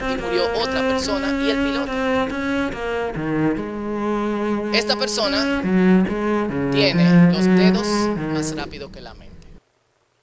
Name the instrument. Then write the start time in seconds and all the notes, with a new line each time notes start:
cello
0.00 C4
0.18 A#3
0.61 C4
1.04 C#4
1.87 C4
2.30 C#4
2.72 A#3
3.15 D#3
3.55 G#3
5.23 C#4
5.63 F#3
6.08 G#3
6.49 C#3
6.92 F3
7.34 F#3
7.75 G#3
8.16 D#3